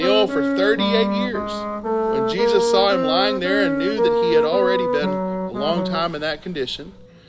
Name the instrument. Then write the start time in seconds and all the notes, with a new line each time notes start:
bassoon
0.00 C4
0.26 C#4
0.76 G3
1.32 G#3
1.82 A3
2.36 A#3
2.88 C4
3.43 C#4
3.96 A#3
4.49 B3
5.00 F#3
5.52 G#3
5.74 F#3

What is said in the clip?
ill for thirty-eight years. When Jesus saw him lying there and knew that he had already been a long time in that condition,